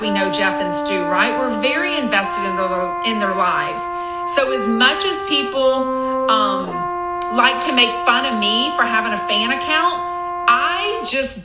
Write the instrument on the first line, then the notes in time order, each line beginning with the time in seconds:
trombone
0.02 D4
2.22 F4
4.45 G4
5.56 C4
6.68 F4